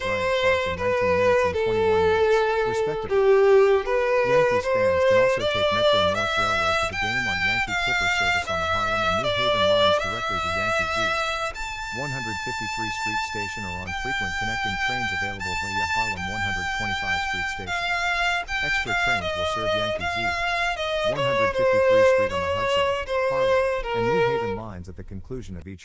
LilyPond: \new Staff \with { instrumentName = "violin" } { \time 4/4 \tempo 4 = 78 c''4 b'4 a'2 | g'4 b'4 c''4 d''4 | e''4 g''4 f''4 e''4 | d''4 e''2 a''4~ |
a''2 g''2 | a''4 g''2 f''4 | g''8 f''8 dis''4 f''4 dis''8 cis''8 | c''4 cis''4 c''4 ais'4 | }